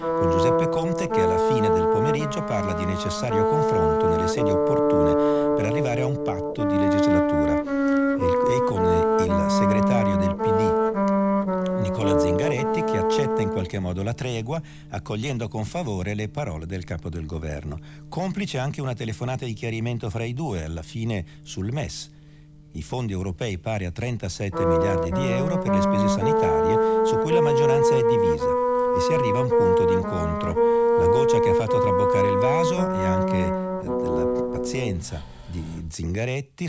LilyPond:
\new Staff \with { instrumentName = "bassoon" } { \time 4/4 \tempo 4 = 55 e4 a4 gis4 a4 | d2 d'4 cis'8 b8 | a8 g4 a8 g8 fis8 d8 a8~ | a8 d2.~ d8~ |
d1~ | d2~ d8 e8 fis8 g8 | a4 ais4 b4 ais8 gis8 | ais4 b4 fis4 b,4 | }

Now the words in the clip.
con Giuseppe Conte che alla fine del pomeriggio parla di necessario confronto nelle sedi opportune per arrivare a un patto di legislatura. E, e con il segretario del PD Nicola Zingaretti che accetta in qualche modo la tregua, accogliendo con favore le parole del capo del governo. Complice anche una telefonata di chiarimento fra i due, alla fine sul MES. I fondi europei pari a 37 miliardi di euro per le spese sanitarie, su cui la maggioranza è divisa e si arriva a un punto d'incontro. La goccia che ha fatto traboccare il vaso e anche eh, della pazienza di Zingaretti